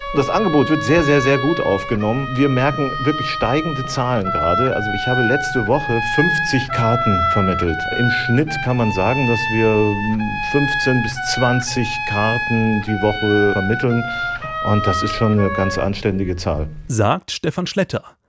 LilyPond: \new Staff \with { instrumentName = "oboe" } { \time 4/4 \tempo 4 = 121 cis''1 | dis''1~ | dis''8 e''4 fis''2 gis''8~ | gis''4. e''2 fis''8~ |
fis''4 g''8 a''2~ a''8~ | a''8 gis''2 fis''4 gis''8~ | gis''2 fis''2 | f''4 dis''2 cis''4 | }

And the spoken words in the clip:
Das Angebot wird sehr, sehr, sehr gut aufgenommen. Wir merken wirklich steigende Zahlen gerade. Also ich habe letzte Woche 50 Karten vermittelt. Im Schnitt kann man sagen, dass wir 15 bis 20 Karten die Woche vermitteln. Und das ist schon eine ganz anständige Zahl. Sagt Stefan Schletter.